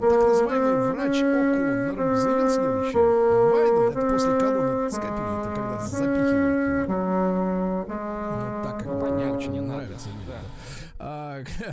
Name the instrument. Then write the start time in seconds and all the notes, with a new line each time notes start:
bassoon
0.00 A#3
0.48 C4
0.95 C#4
1.96 C4
2.93 A#3
3.93 C4
4.91 G#3
5.91 C#4
6.87 F#3
7.88 G#3
8.84 C#3